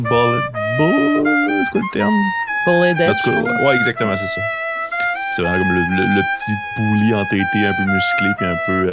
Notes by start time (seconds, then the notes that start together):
0.04 D5
0.53 D#5
1.24 F5
1.48 G5
1.74 G#5
1.82 C6
1.99 A#5
2.46 G#5
2.94 G5
3.44 F5
3.95 E5
4.90 F5
5.15 G5
5.42 G#5
5.89 G5
6.39 G#5
7.37 G5
7.86 F5
8.37 E5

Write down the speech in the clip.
Ball. Ball. C'est quoi le terme? Bullet En Edge. cas, ouais, exactement, c'est ça. C'est vraiment comme le, le- le petit bully entêté, un peu musclé, puis un peu